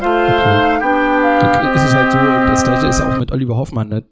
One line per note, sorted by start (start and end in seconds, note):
0.00 0.81 A3
0.00 0.40 F4
0.00 0.79 C5
0.00 0.80 F5
0.41 0.81 D#4
0.79 1.61 B3
0.79 1.60 D4
0.79 3.19 G4
0.79 1.20 G5
1.22 1.62 F5
1.60 3.20 C4
1.60 3.20 D#5